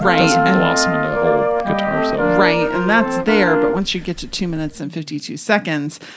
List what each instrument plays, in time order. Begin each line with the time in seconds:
0.00 bassoon A3, clarinet C4, oboe F4, flute F5
0.55 flute D#5
1.09 clarinet A#3, bassoon A#3, flute D5
1.63 bassoon G3, oboe G4, flute D#5
1.88 bassoon A3, clarinet C4
2.16 bassoon A#3, clarinet D4, oboe F4, flute D5
2.44 oboe A#4
2.57 clarinet D#4
2.71 bassoon F3, clarinet F4, flute C5
2.95 clarinet C4, oboe A4
3.24 bassoon A#3, clarinet D4, oboe F4, flute A#4